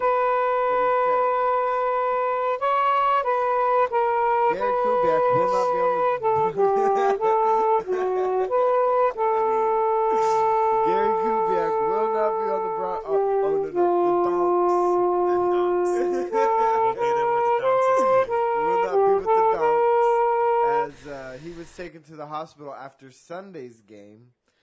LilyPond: \new Staff \with { instrumentName = "saxophone" } { \time 4/4 \tempo 4 = 92 b'1 | cis''4 b'4 ais'4 b'4~ | b'4. a'8 g'4 a'4 | fis'4 b'4 a'2~ |
a'1 | g'4 f'2.~ | f'4 a'4 ais'4 c''4 | ais'4 g'8 a'8 ais'2 | }